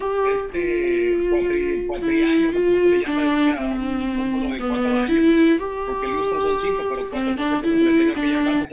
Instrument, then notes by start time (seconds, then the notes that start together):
viola
0.00 G4
0.54 F4
2.02 E4
2.52 F4
3.06 D4
3.56 C4
4.59 B3
5.08 E4
5.58 G4
7.12 C4
7.37 D4
7.63 E4
8.15 D4